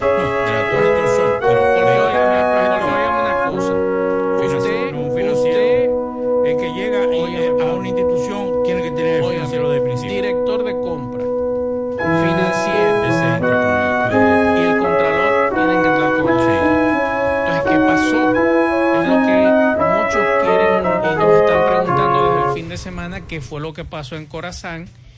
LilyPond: <<
  \new Staff \with { instrumentName = "trumpet" } { \time 4/4 \tempo 4 = 85 e''2 fis''4 gis''4~ | gis''4 fis''2.~ | fis''1~ | fis''1~ |
fis''4 gis''2 fis''4 | gis''4 e''4 fis''4 gis''4~ | gis''4 fis''4 gis''4. fis''8 | e''4 dis''8 e''16 fis''16 dis''4 cis''4 | }
  \new Staff \with { instrumentName = "horn" } { \time 4/4 cis''4 b'4 cis''4 dis''4 | cis''4 ais'2 b'4~ | b'1~ | b'1~ |
b'2~ b'8 cis''8 dis''4~ | dis''4 cis''4 b'2 | cis''4. b'4 cis''8 dis''4~ | dis''8 cis''4 c''16 ais'16 c''4 gis'4 | }
  \new Staff \with { instrumentName = "trombone" } { \time 4/4 gis'2 fis'2 | f'4 cis'2 dis'4~ | dis'1~ | dis'1~ |
dis'4 e'2 fis'4 | gis'2 fis'4 e'4~ | e'4 fis'4 e'4 dis'4 | e'8 gis'8 a'8 dis'8 gis'8 fis'8 f'4 | }
  \new Staff \with { instrumentName = "tuba" } { \time 4/4 cis'4 gis4 ais4 b4 | cis'4 fis2 b4~ | b1~ | b1~ |
b4 e8 fis8 gis8 e8 b4 | c'4 cis'4 dis'4 e'8 dis'8 | cis'4 dis'4 e'4 c'4 | cis'4 fis4 gis4 cis4 | }
>>